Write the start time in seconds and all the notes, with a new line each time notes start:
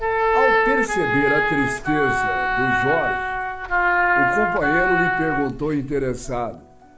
0.00 A4
0.87 G#4
1.85 F#4
3.68 F4
4.60 F#4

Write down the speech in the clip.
Ao perceber a tristeza do Jorge, o companheiro lhe perguntou interessado: